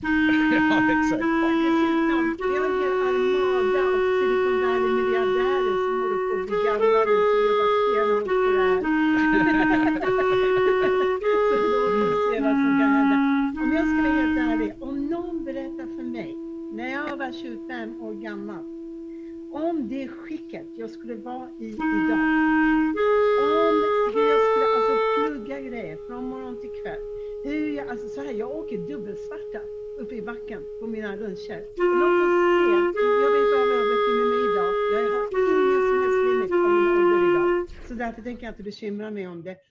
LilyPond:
\new Staff \with { instrumentName = "clarinet" } { \time 4/4 \tempo 4 = 51 dis'4 e'4 fis'2~ | fis'4. gis'16 a'16 gis'4 fis'8 dis'8~ | dis'8 fis'4 gis'4 cis'4 dis'8~ | dis'8 e'2.~ e'8~ |
e'2~ e'8 dis'4 gis'8~ | gis'8 a'4 gis'2~ gis'8~ | gis'2. f'4 | gis'2 fis'4 f'4 | }